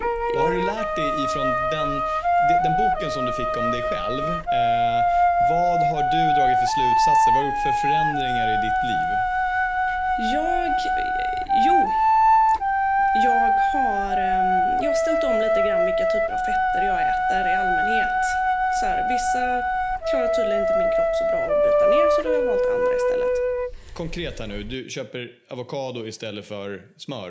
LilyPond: \new Staff \with { instrumentName = "flute" } { \time 4/4 \tempo 4 = 81 ais'4 dis''2 f''8 fis''8 | dis''2 f''2 | fis''4 a''4 gis''4 fis''4~ | fis''2.~ fis''8 g''8 |
a''4 g''2 fis''4 | e''2 fis''2~ | fis''2. e''4~ | e''4 d''4 b'2 | }